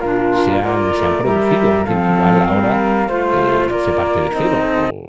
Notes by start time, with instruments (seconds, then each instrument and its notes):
0.00 cello A#2, clarinet D4, flute F4 A#4
0.61 cello A#3, clarinet F4, flute A#4 D5
0.95 cello A3
1.24 cello G3, clarinet G4, flute E5
1.84 cello F3, clarinet C4, flute A4 F5
2.48 cello G3, flute A#4
3.08 cello A3, clarinet F4, flute C5
3.68 cello A#3, flute A#4 D5
4.31 cello C4, clarinet D#4, flute D#5
4.63 flute A4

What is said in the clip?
se han, se han producido. Es decir, que igual ahora eh, se parte de cero,